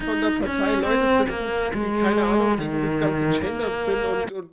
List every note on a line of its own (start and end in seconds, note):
0.00 0.41 D#4
0.46 0.83 C#4
0.83 1.26 C4
1.29 1.72 A#3
1.74 2.58 G#3
2.58 3.41 D#3
3.41 4.27 A#3